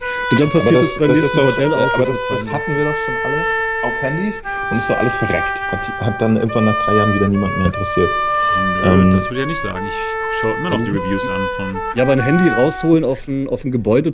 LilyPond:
\new Staff \with { instrumentName = "oboe" } { \time 4/4 \tempo 4 = 148 b'4 cis''4. b'4. | ais'4 b'4 a'2~ | a'2. g'4~ | g'1 |
d''2 cis''4 d''4~ | d''2. cis''4 | a'2. b'4~ | b'4 a'8 g'8 fis'2 | }